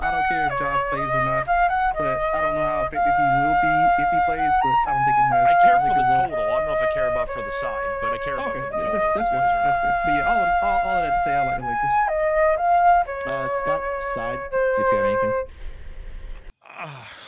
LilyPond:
\new Staff \with { instrumentName = "flute" } { \time 4/4 \tempo 4 = 124 fis''4 cis''4 dis''4 f''8 fis''8 | dis''2 f''2~ | f''4 fis''8 ais''8 gis''4 f''4 | fis''4 dis''2 cis''4~ |
cis''2 dis''4 f''4~ | f''1 | gis''4 dis''4 f''4 cis''4~ | cis''2 c''2 | }